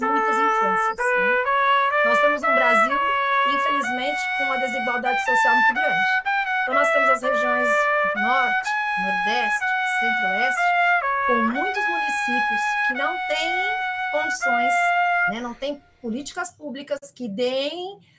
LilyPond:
\new Staff \with { instrumentName = "trumpet" } { \time 4/4 \tempo 4 = 125 a'2 b'4 cis''4 | d''4 e''4 cis''2 | fis''2~ fis''8 g''8 a''4 | fis''4 g''8 fis''8 e''4 d''4~ |
d''4 fis''4 gis''2 | fis''2 f''4 cis''4 | fis''8 gis''2~ gis''8 fis''4~ | fis''2 f''2 | }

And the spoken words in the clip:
muitas infâncias, né? Nós temos um Brasil, infelizmente, com uma desigualdade social muito grande. Então, nós temos as regiões norte, nordeste, centro-oeste, com muitos municípios que não têm condições, né, não têm políticas públicas que deem